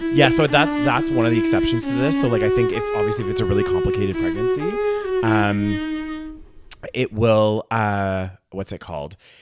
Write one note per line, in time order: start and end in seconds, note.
0.00 0.45 E4
0.49 0.94 D4
0.95 1.82 E4
1.82 2.26 C#4
2.26 2.72 F#4
2.74 3.19 G#4
3.20 4.11 F#4
4.14 4.35 E4
4.35 4.58 F#4
4.59 5.04 G#4
5.04 5.24 F#4
5.24 5.46 E4
5.46 6.37 D#4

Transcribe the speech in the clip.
Yeah, so that's that's one of the exceptions to this. So like I think if obviously if it's a really complicated pregnancy, um it will uh what's it called?